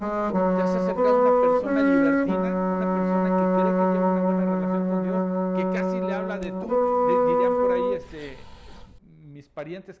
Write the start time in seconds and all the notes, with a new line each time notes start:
0.00 G#3
0.32 F#3
0.95 B3
1.64 C#4
2.26 F#3
6.67 B3